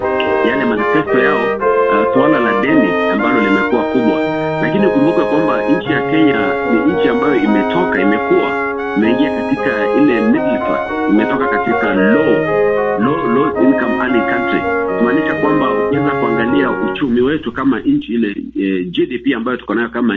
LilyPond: <<
  \new Staff \with { instrumentName = "trumpet" } { \time 4/4 \tempo 4 = 113 c''4. d''8 dis''4 c''4 | d''4 dis''4 f''4 g''4~ | g''4 gis''2 f''4~ | f''4 fis''2 f''4~ |
f''8 fis''8 gis''2~ gis''8 fis''8~ | fis''4. f''4 dis''4.~ | dis''8 cis''4 dis''4 f''4. | dis''2 f''4 ais'4 | }
  \new Staff \with { instrumentName = "horn" } { \time 4/4 g'4 gis'4 ais'4 c''4~ | c''8 ais'8 a'4 ais'2~ | ais'4 c''2 gis'4~ | gis'4 ais'4 gis'2~ |
gis'2 c''4 cis''8 dis''8~ | dis''8 ais'8 gis'4 cis''4. c''8~ | c''8 gis'4. fis'8 f'4 ais'8~ | ais'4 gis'2 fis'4 | }
  \new Staff \with { instrumentName = "trombone" } { \time 4/4 dis'4. f'8 g'4 f'4~ | f'4 dis'4 f'4 dis'4~ | dis'2. cis'4~ | cis'2 dis'4 cis'4~ |
cis'4 dis'4 gis'4. dis'8 | f'8 fis'8 dis'8 f'8 fis'16 gis'16 ais'4 gis'8 | fis'8 f'4 dis'4 cis'4.~ | cis'4 c'4 cis'2 | }
  \new Staff \with { instrumentName = "tuba" } { \time 4/4 c'8 ais8 gis4 g4 a4 | ais4 c'4 d'4 dis'4 | dis4 gis2 cis4 | cis'8 b8 ais4 c'4 cis'4~ |
cis'4 c'4 gis4 ais8 c'8 | cis'8 dis'8 c'8 cis'8 ais8 fis8 dis8 gis8~ | gis8 cis4 c'4 cis'4 ais8 | fis8 dis8 gis4 cis4 fis4 | }
>>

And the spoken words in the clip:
yale manifesto yao uh, suala la deni ambalo limekuwa kubwa, lakini ukumbuke kwamba nchi ya Kenya ni nchi ambayo imetoka imekuwa imeingia katika ile middle class, imetoka katika low, low, low income earning country, kumaanisha kwamba ukiweza kuangalia uchumi wetu kama nchi ile e, GDP ambayo tuko nayo kama